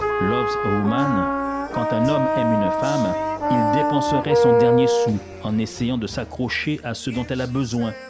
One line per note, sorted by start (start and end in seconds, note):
0.00 0.85 G#4
0.85 1.70 C#4
1.71 3.39 D#4
3.39 4.25 D4
4.27 5.12 A#3